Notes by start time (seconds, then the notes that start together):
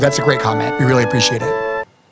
0.00 C#4 E4 A4 E5
0.45 D4 F#5
0.92 B3 B4 G#5
1.39 A3 E4 C#5 A5